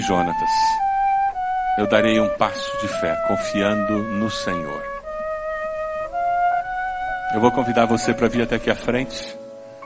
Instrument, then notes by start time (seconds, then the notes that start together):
flute
0.00 G5
0.27 A5
0.78 G5
1.32 F#5
1.83 D5
2.40 C#5
2.92 E5
3.42 D#5
3.95 C#5
5.02 D#5
6.11 F5
6.61 F#5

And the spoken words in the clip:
Jonatas. Eu darei um passo de fé, confiando no Senhor. Eu vou convidar você para vir até aqui à frente.